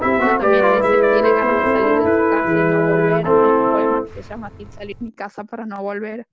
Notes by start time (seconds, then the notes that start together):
0.00 C4 E4 G4 E5
0.20 F#4 A4
0.40 G3 G4 B4 D5
0.61 F4
0.79 G#3 E4 E5
1.02 D5
1.21 A3 C5
1.41 B3 G#4
1.61 C4 A4
1.82 D4
2.03 E4 B4
2.44 E3 G#4
3.23 A3 C4 E4 A4